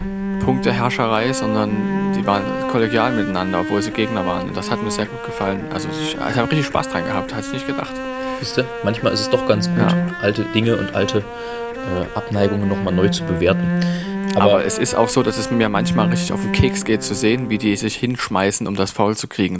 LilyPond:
\new Staff \with { instrumentName = "cello" } { \time 4/4 \tempo 4 = 107 g2 c'4 g4 | c'4 d'4 dis'4 c'4 | gis4 ais4 dis4 cis'4 | c'4 cis'4 c'4 ais4 |
c'4 f4 f'8 e'8 d'8 c'8 | ais4 c'8 ais8 a8 g8 f8 e8 | f4 g4 a8 b8 c'4 | f4 g4 c2 | }